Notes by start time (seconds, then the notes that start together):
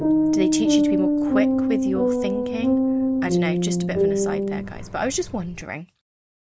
0.00 D#4
0.64 D4
1.29 C4
1.96 B3
2.62 C4
3.28 F3
3.94 G3